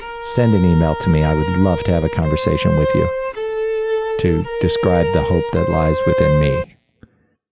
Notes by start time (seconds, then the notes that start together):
0.00 A#4
2.22 C5
3.34 A4
4.43 A#4
5.55 C5